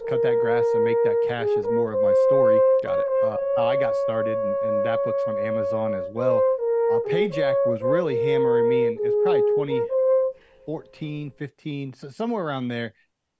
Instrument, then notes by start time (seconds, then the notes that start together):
horn
0.00 A#4
1.39 G#4
1.63 A#4
1.90 C5
2.84 C#5
3.07 C5
3.30 C#5
6.15 C5
6.58 A#4
7.04 G#4
7.30 C#5
7.80 C5
8.03 A#4
8.95 G#4
9.67 A#4
9.88 C5